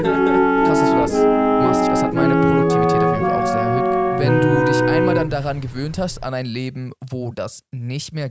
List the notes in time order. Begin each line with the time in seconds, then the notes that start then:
0.00 F#3 C#4 F#4 A4
0.57 E4
1.07 G#3 C4 D#4 G#4
1.60 F#3
2.11 E3 C#4 G#4 C#5
2.65 B3
3.17 F#3 A#3 F#4
4.21 B2 D#4 B4